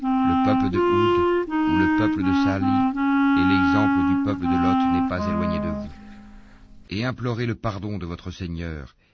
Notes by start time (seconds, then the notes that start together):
0.00 C4
0.72 F4
1.47 D#4
2.18 C#4
2.58 C4
2.92 C#4
4.39 C4
5.13 G#3